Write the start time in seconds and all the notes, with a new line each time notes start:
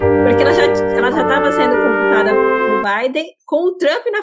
0.00 G2 A#3 D4 G4
0.59 G3
1.13 F#3 D4 A4
1.70 G3 A#4
1.99 G4
2.26 A3 C4 C5
2.58 F#4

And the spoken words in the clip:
porque ela já ela já estava sendo computada para o Biden com o Trump na